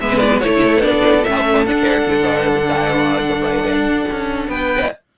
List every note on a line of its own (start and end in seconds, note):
0.00 0.42 G#3
0.00 0.42 B3
0.00 0.43 B4
0.00 0.18 E5
0.18 0.39 D5
0.39 0.83 A3
0.39 0.80 E4
0.39 4.49 A4
0.39 0.81 C#5
0.80 1.25 B3
0.80 1.22 D4
0.80 1.24 D5
1.24 1.66 A3
1.24 1.66 C#4
1.24 1.65 E5
1.65 2.06 D4
1.65 4.88 D4
1.65 4.48 F#5
2.06 3.63 D3
3.63 4.05 D4
4.11 4.48 C#4
4.48 4.88 B3
4.48 4.88 B4
4.48 4.88 G5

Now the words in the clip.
Do you like you like the aesthetic? You like the, how fun the characters are, the dialogue, the Oh, writing. absolutely, it was Yeah.